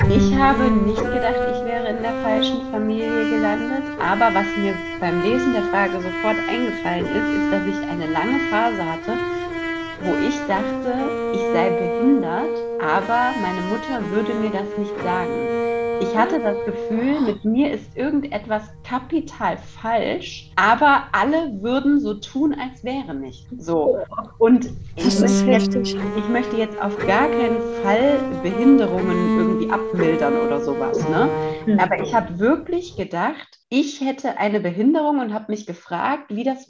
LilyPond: \new Staff \with { instrumentName = "double bass" } { \time 4/4 \tempo 4 = 60 g8 a8 b4 c'4 d'4 | e'4 f'4 e'4 d'4 | e'4 f'8 e'8 d'8 c'8 ais4~ | ais4 dis'4 gis4 ais4~ |
ais4 dis2.~ | dis1~ | dis4 g4 gis4 ais4 | c'8 ais8 a4 ais4 dis4 | }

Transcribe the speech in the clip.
Ich habe nicht gedacht, ich wäre in der falschen Familie gelandet, aber was mir beim Lesen der Frage sofort eingefallen ist, ist, dass ich eine lange Phase hatte, wo ich dachte, ich sei behindert, aber meine Mutter würde mir das nicht sagen. Ich hatte das Gefühl, mit mir ist irgendetwas kapital falsch, aber alle würden so tun, als wäre nicht. So. Und ich möchte, jetzt, ich möchte, jetzt, auf gar keinen Fall Behinderungen irgendwie abmildern oder sowas. Ne? Mhm. Aber ich habe wirklich gedacht, ich hätte eine Behinderung und habe mich gefragt, wie das